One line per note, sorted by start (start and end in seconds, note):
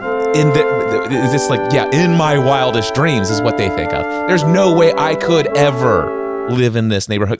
0.00 1.12 A3
0.00 1.09 C4
0.00 1.10 A4
0.00 1.10 F5
1.10 2.21 B3
1.10 2.21 D4
1.10 2.19 G4
1.10 3.28 G5
2.22 3.27 C#4
2.22 3.83 E4
2.22 4.37 A4
3.27 4.37 D4
3.27 4.37 F5
3.83 4.90 D4
4.37 5.46 G3
4.37 5.46 B4
4.37 6.55 E5
4.90 5.17 C#4
5.17 5.45 B3
5.46 6.55 A3
5.46 6.55 C#4
5.46 6.01 A4
6.01 6.55 G4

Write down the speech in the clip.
In the, it's like yeah, in my wildest dreams is what they think of. There's no way I could ever live in this neighborhood.